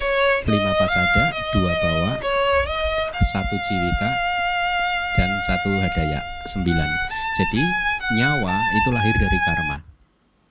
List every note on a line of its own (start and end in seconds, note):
0.00 0.42 C#5
0.47 0.88 D#5
0.88 1.31 F5
1.31 2.20 D#5
2.21 2.66 C#5
2.66 3.10 D#5
3.13 6.66 F5
6.66 7.09 F#5
7.09 7.54 A5
7.55 8.00 G#5
8.00 8.44 F#5
8.47 8.91 A5
8.91 9.77 G#5